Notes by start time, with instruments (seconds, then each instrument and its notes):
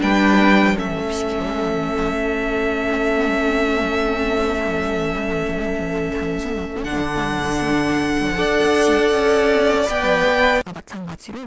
0.00 cello G3, viola D4, violin B4 G5
0.74 cello A3, viola C#4, violin A4 E5
6.83 cello D3, viola D4, violin F#5
8.34 cello D4, viola A4, violin D5
9.11 cello C#4
9.85 cello B3, viola B4, violin G5